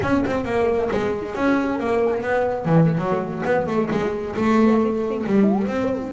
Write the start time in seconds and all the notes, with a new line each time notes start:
0.02 C#4
0.26 C4
0.44 A#3
0.91 G#3
1.35 C#4
1.79 A#3
2.22 B3
2.65 E3
2.98 F#3
3.45 B3
3.66 A3
3.91 G#3
4.36 A3
5.26 G3
5.67 C4